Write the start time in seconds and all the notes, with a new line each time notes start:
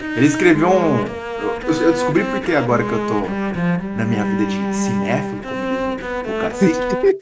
0.00 D#4
0.53 G#3
1.06 A#3
1.62 B3
2.15 C4
2.44 A#3
2.68 G#3
3.27 G3
3.55 F3
3.79 G3
5.43 C4
6.00 B3
6.25 A3
6.50 B3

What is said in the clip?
Ele escreveu um. Eu, eu descobri porque agora que eu tô na minha vida de cinéfilo, como diz o, o cacique.